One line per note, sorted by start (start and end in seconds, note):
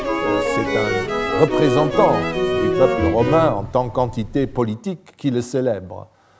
0.00 0.21 C#4
0.00 0.22 E4
0.00 0.46 G#4
0.00 0.66 C#5
0.22 0.43 B3
0.22 0.43 D#4
0.43 0.64 A#3
0.43 0.85 C#4
0.43 0.65 C#5
0.65 0.86 G#3
0.65 0.86 B4
0.65 1.08 F#5
0.85 1.03 F#3
0.85 1.06 F#4
0.85 1.07 A#4
1.03 1.24 G#3
1.03 1.26 B3
1.03 1.48 G#4
1.03 1.50 E5
1.26 1.49 A#3
1.26 1.46 C#4
1.46 1.92 B3
1.46 1.67 D#4
1.46 1.90 F#4
1.46 1.90 D#5
1.71 1.90 C#4
1.90 2.34 E3
1.90 2.74 B3
1.90 2.34 G#4
1.90 2.11 C#5
2.13 2.22 D#5
2.22 2.32 E5
2.32 2.55 F#3
2.32 2.97 F#4
2.32 2.73 D#5
2.57 2.75 E3
2.73 2.96 F#3
2.73 3.17 A#3
2.73 3.15 C#5
2.97 3.17 E2
2.97 3.18 E4
3.17 3.59 B2
3.17 3.60 F#3
3.17 3.60 D#4
3.17 3.59 B4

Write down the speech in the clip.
euh, c'est un représentant du peuple romain en tant qu'entité politique qui le célèbre.